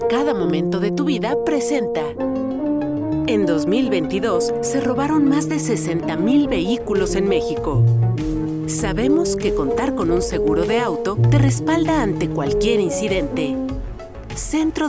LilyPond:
\new Staff \with { instrumentName = "tuba" } { \time 4/4 \tempo 4 = 140 ais4 f2 ais4~ | ais4 c'4 d'4 dis'4 | d'4 c'4 ais2 | dis2 dis'8 d'8 c'8 ais8 |
gis8 f8 ais4 ais,4 dis4~ | dis4 g4 gis8 ais8 c'8 ais8 | gis4 ais4 ais,4 dis4~ | dis4 gis4 cis'4 c'4 | }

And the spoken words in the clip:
cada momento de tu vida, presenta. En 2022 se robaron más de 60.000 vehículos en México. Sabemos que contar con un seguro de auto te respalda ante cualquier incidente. Centro